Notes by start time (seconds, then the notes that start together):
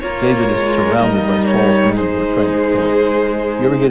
0.00 A#3 F4 A#4 C#5
0.49 G#3
0.97 G3 D#4 D#5
1.45 C#5
1.94 G#3 G#4 C5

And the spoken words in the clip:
David is surrounded by Saul's men who are trying to kill him. If you ever get